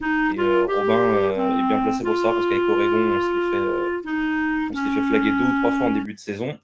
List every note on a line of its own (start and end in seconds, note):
0.00 0.34 D#4
0.36 0.67 F4
0.67 1.34 G4
1.35 2.02 C4
2.02 4.03 F4
4.03 4.70 D#4
4.72 6.06 C#4